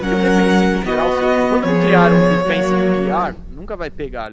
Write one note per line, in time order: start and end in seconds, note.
0.00 0.81 F#3
0.00 0.83 C#4
0.00 0.84 A#4
0.00 0.83 F#5
0.83 2.46 B3
0.83 1.63 B3
0.83 1.65 F#4
0.83 1.62 D#5
1.62 2.44 F3
1.62 2.43 G#4
1.62 3.24 C#5
2.43 3.26 F#3
2.43 3.27 A#3
2.43 3.24 F#4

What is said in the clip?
porque o defensivo, em geral, você, é. enquanto não criar um é. defensive PR, nunca vai pegar,